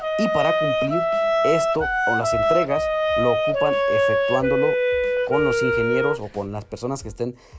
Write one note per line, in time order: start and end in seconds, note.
0.00 0.88 D#5
0.89 1.77 E5
1.78 2.22 F#5
2.22 2.66 E5
2.68 3.54 D#5
3.54 4.41 C#5
4.41 5.29 B4
5.29 6.18 A#4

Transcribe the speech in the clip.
y para cumplir esto o las entregas lo ocupan efectuándolo con los ingenieros o con las personas que estén